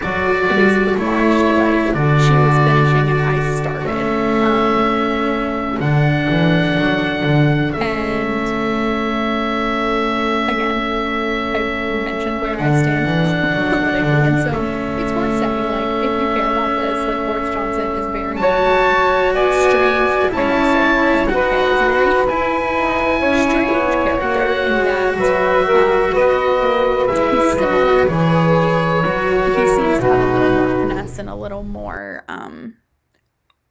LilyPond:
<<
  \new Staff \with { instrumentName = "oboe" } { \time 4/4 \tempo 4 = 62 d''4 cis''4 d''2 | e''2 fis''2 | e''1~ | e''4 fis''2 e''4~ |
e''2. a''4 | gis''4 a''4 fis''4 gis''4~ | gis''4 fis''4 e''4 dis''4 | e''8 dis''8 cis''2 b'4 | }
  \new Staff \with { instrumentName = "saxophone" } { \time 4/4 a'1~ | a'1~ | a'1~ | a'1~ |
a'2. cis''4 | d''4 cis''4 b'2 | cis''2 b'8 ais'8 b'4~ | b'2~ b'8 ais'8 fis'4 | }
  \new Staff \with { instrumentName = "cello" } { \time 4/4 fis'4 e'4 fis'2 | cis'2 d'2 | cis'1~ | cis'4 d'2 cis'4~ |
cis'2. fis'4~ | fis'4 e'4 fis'4 e'4~ | e'4 fis'2. | e'8 fis'8 gis'4 fis'8. e'16 dis'4 | }
  \new Staff \with { instrumentName = "double bass" } { \time 4/4 fis8 g8 a4 d2 | a2 d8 e8 fis8 d8 | a1~ | a4 d8 e8 fis8 d8 a4~ |
a2. fis4 | b4 cis'4 dis'4 e'8 dis'8 | cis'8 b8 ais8 gis8 fis4 b8 ais8 | gis8 fis8 e4 fis4 b,4 | }
>>